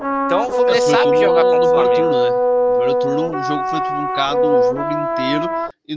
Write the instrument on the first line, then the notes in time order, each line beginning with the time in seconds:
trombone
0.00 C#4
0.49 B3
3.32 F#4
4.29 B3
4.75 E4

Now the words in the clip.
Então o Fluminense é, sabe jogar contra o Flamengo. Turno, né? No primeiro turno, o jogo foi truncado o jogo inteiro. E